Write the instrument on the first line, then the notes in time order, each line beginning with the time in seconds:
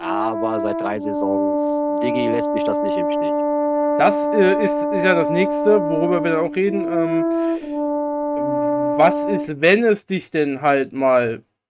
horn
0.00 E4
0.93 D4
6.65 E4
7.61 D4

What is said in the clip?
Aber seit drei Saisons, Diggi lässt mich das nicht im Stich. Das äh, ist, ist ja das nächste, worüber wir dann auch reden. Ähm, was ist, wenn es dich denn halt mal